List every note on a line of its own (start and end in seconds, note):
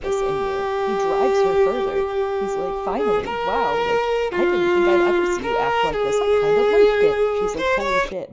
0.03 2.96 G4
2.96 3.23 G#4
3.25 4.31 A#4
4.31 5.39 F4
5.42 5.92 A#4
5.92 7.55 G#4
7.57 7.80 C5
7.80 8.07 C#5